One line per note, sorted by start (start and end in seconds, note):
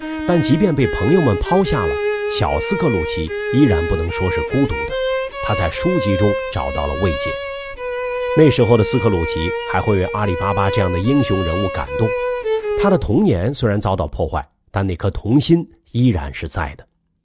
0.00 0.81 D#4
0.81 1.42 G#4
1.44 1.64 G4
1.64 2.45 G#4
2.45 3.27 A#4
3.27 4.08 G#4
4.08 4.49 A#4
4.49 4.68 G#4
4.68 4.88 A#4
4.88 5.29 C5
5.32 5.72 C#5
5.73 6.53 C5
6.53 7.76 C#5
7.76 8.56 B4
8.56 10.20 A#4
10.21 11.03 B4
11.04 11.85 C#5
11.86 12.43 B4
12.43 12.62 A4
12.62 13.03 G#4